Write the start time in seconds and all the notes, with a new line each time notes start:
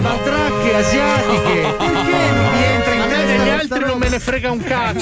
0.00 G#3 G#4 C5 D#5
1.80 C#4 C#5 F5
2.47 C4
2.69 A#3 A#4
2.92 G#3
3.13 G3 D#5